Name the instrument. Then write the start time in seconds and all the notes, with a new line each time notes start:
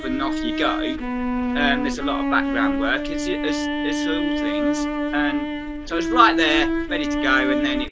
viola
0.00 D#4
0.99 B3
1.99 C#4
2.92 D4
5.91 E4
6.88 D4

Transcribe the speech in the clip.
and off you go um, there's a lot of background work as, as, as all things and so I was right there ready to go and then it